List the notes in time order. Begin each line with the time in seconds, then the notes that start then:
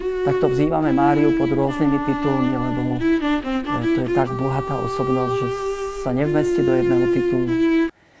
0.00 F#4
0.84 E4
1.67 D4
3.00 E4
3.20 D4
3.43 C4
3.65 D4
3.82 E4
4.07 F4
4.25 G4
6.24 F4
7.47 E4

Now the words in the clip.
Takto vzývame Máriu pod rôznymi titulmi, lebo to je tak bohatá osobnosť, že sa nevmestí do jedného titulu.